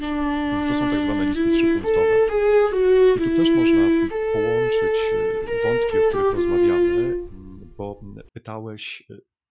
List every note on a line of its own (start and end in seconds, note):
0.00 1.35 D4
1.35 1.80 E4
1.83 2.28 A4
2.28 2.72 G#4
2.72 3.17 F#4
3.18 4.09 E4
4.10 5.46 A4
5.47 5.90 A#4
5.90 6.13 A4
6.13 6.35 G4
6.35 7.26 F4